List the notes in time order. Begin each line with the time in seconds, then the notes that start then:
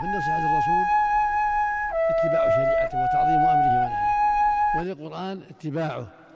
0.00 G#5
1.91 E5
2.89 F#5
3.84 G#5